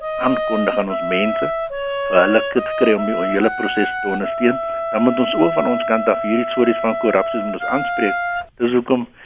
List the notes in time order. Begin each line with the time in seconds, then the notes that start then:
0.00 D#5
0.88 E5
1.69 C#5
2.54 D#5
2.96 E5
3.39 F#5
4.21 E5
7.58 F5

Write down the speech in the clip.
aankondig aan ons mense vir hulle kit kry om die hele proses te ondersteun. Dan moet ons ook van ons kant af hierdie stories van korrupsie moet ons aanspreek. Dis hoekom